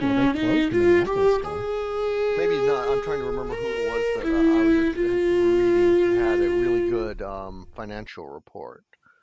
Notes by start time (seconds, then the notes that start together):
0.00 C#4
0.34 D#4
0.72 F4
1.05 G4
1.44 G#4
3.51 A#4
4.23 E4
4.95 F4